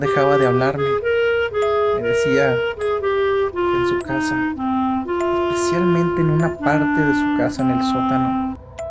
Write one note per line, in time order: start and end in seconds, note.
0.02 0.75 G4
0.75 1.00 G#4
1.01 1.51 A#4
1.51 2.00 G#4
2.00 2.76 A#4
2.76 3.00 G#4
3.00 3.51 G4
3.52 4.03 F4
4.04 4.54 D#4
4.54 5.05 C4
5.05 6.56 F4
6.59 7.55 D4
7.55 8.56 C4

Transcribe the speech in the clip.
dejaba de hablarme. Me decía que en su casa, especialmente en una parte de su casa en el sótano,